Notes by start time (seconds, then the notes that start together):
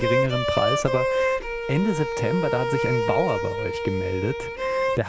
0.00 C5
0.29 D5
0.85 C5
1.42 A#4
4.57 C5